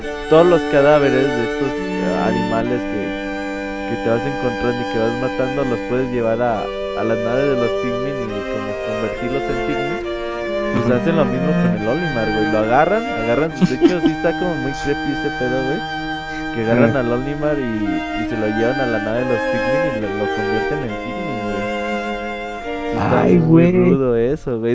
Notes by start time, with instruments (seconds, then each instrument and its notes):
0.00 cello D4, viola D4, violin A4 F#5
1.75 cello F#3, violin A5
2.63 cello G3, violin B4 G5
6.53 viola G4, violin D5
8.28 cello C4, violin C5 D#5
8.70 cello A#3
9.16 cello A3, viola F4, violin F5
10.02 cello A#3, violin A#4 D5
10.46 cello G#3
10.90 cello G3, viola A#3, violin D#5
11.33 cello F3
11.76 cello D#3, viola D#4, violin G5
12.62 cello A#3, violin F5
13.05 viola D4
13.48 cello D#3, viola D#4, violin G5
17.43 cello D#4
17.84 violin F5
18.28 cello D4, violin G5
19.14 cello C4, violin C5 G#5
20.01 cello A#3, violin G4 G5
20.87 cello G#3, violin C5 F5
22.61 cello A#3, viola D4, violin A#4
23.07 violin G#4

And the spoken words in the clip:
todos los cadáveres de estos eh, animales que, que te vas encontrando y que vas matando, los puedes llevar a, a las naves de los Pikmin y como convertirlos en Pikmin. Pues hacen lo mismo con el Olimar, güey. Lo agarran, agarran. De hecho, sí está como muy creepy ese pedo, güey. Que agarran Ah. al Olimar y, y se lo llevan a la nave de los Pikmin y lo, lo convierten en Pikmin, güey. Sí está Ay, muy güey. rudo eso, güey.